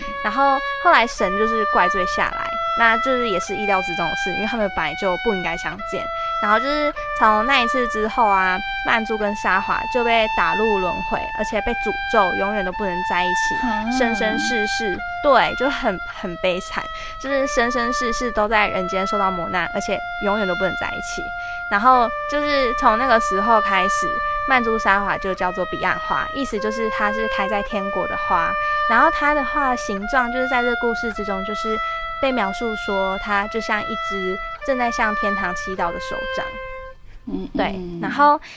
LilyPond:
\new Staff \with { instrumentName = "oboe" } { \time 4/4 \tempo 4 = 52 cis''4 d''4 e''4 g''4 | fis''4 e''4 d''4 g''4 | a''2 g''4 a''4 | g''4 f''4 e''4 d''4 |
e''4 f''2 d''4~ | d''2 dis''4 c''4 | d''2 f''4 e''4 | f''4 e''4 d''4 c''4 | }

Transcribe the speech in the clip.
然后后来神就是怪罪下来，那就是也是意料之中的事，因为他们本来就不应该相见。然后就是从那一次之后啊，曼珠跟沙华就被打入轮回，而且被诅咒永远都不能在一起，生生世世。对，就很很悲惨，就是生生世世都在人间受到磨难，而且永远都不能在一起。然后就是从那个时候开始，曼珠沙华就叫做彼岸花，意思就是它是开在天国的花。然后它的花形状就是在这故事之中，就是被描述说它就像一只正在向天堂祈祷的手掌。嗯，对。然后